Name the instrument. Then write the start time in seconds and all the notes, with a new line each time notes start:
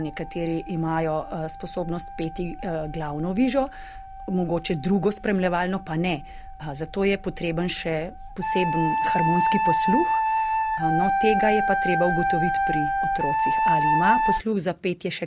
flute
0.00 G5
8.39 A5
10.78 G5
13.18 A5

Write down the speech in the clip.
Nekateri imajo uh, sposobnost peti uh, glavno vižo, mogoče drugo spremljevalno pa ne. Uh, zato je potreben še poseben harmonski posluh. Uh, no, tega je pa treba ugotoviti pri otrocih, ali ima posluh za petje še